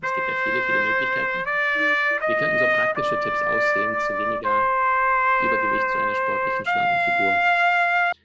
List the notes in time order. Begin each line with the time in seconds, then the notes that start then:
0.02 C5
1.45 D5
2.20 D#5
2.95 D5
4.43 C5
6.65 F5